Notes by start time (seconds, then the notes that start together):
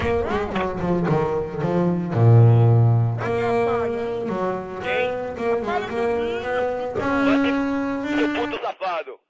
0.00 A#3
0.29 G#3
0.52 F#3
0.79 F3
1.08 D#3
1.61 F3
2.13 A#2
3.23 A#3
4.28 F#3
4.83 B3
5.37 A#3
5.62 G#3
5.89 A#3
6.42 B3
6.99 C#4
8.03 D4